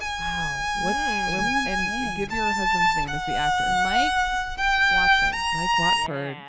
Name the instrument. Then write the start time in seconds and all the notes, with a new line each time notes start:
violin
0.00 G#5
2.30 A5
3.07 F#5
4.57 G5
5.32 A#5